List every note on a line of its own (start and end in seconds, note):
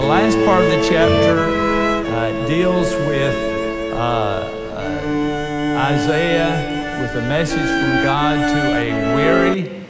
0.00 0.69 A2
0.00 4.77 E4
0.00 1.37 A4
0.00 1.00 C#5
0.71 1.37 A3
1.00 1.34 D5
1.36 2.05 G#3
1.36 2.02 B4
1.36 2.03 E5
2.02 4.78 A3
2.02 9.18 A4
2.02 4.76 C#5
4.77 6.81 D3
4.77 7.49 D4
4.77 7.48 F#5
6.81 7.48 D4
7.48 8.17 C#4
7.48 8.17 E4
7.48 8.16 G5
8.16 8.85 D4
8.16 8.87 D4
8.16 8.84 F#5
8.85 9.54 A3
8.85 9.54 C#4
8.85 9.54 E5
9.21 9.54 G4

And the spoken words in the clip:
last part of the chapter uh, deals with uh, uh, Isaiah with a message from God to a weary